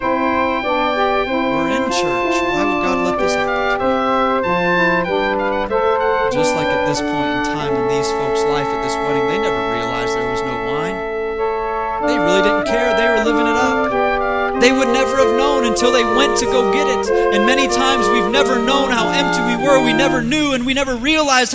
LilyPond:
<<
  \new Staff \with { instrumentName = "oboe" } { \time 4/4 \tempo 4 = 95 g''2. a''4~ | a''4 g''8 f''8 e''4 a''4 | g''8 f''16 fis''16 e''8 fis''8 g''4 fis''4 | e''1~ |
e''2. f''4 | g''4 f''4 g''8 f''8 dis''4~ | dis''4 d''4 dis''4 c''4 | d''4 dis''4 f''4 g''4 | }
  \new Staff \with { instrumentName = "flute" } { \time 4/4 c''4 d''4 c''2 | d''2 c''2 | b'4 c''4 b'4 a'4~ | a'1~ |
a'2 cis''4 d''4 | e''4 d''2 c''4~ | c''4 ais'2 c''4 | ais'2 gis'4 g'8 f'8 | }
  \new Staff \with { instrumentName = "saxophone" } { \time 4/4 e'4 d'8 g'8 e'4 f'4~ | f'4 g'2 f'8 e'8 | d'4 a'4 d'2 | cis'1~ |
cis'2 a'2 | ais'4 a'4 g'2 | f'2 g'4 f'4~ | f'4 ais8 c'8 d'4 dis'4 | }
  \new Staff \with { instrumentName = "tuba" } { \time 4/4 c'4 b4 c'4 f'8 e'8 | d'8 c'8 b4 c'4 f4 | g4 a4 b8 cis'8 d'4 | a1~ |
a2. d'4 | cis'4 d'8 c'8 b4 c'8 ais8 | a4 ais8 gis8 g4 a4 | ais8 gis8 g4 f4 dis4 | }
>>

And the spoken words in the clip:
We're in church. Why would God let this happen to me? Just like at this point in time in these folks' life at this wedding, they never realized there was no wine. They really didn't care. They were living it up. They would never have known until they went to go get it. And many times we've never known how empty we were. We never knew and we never realized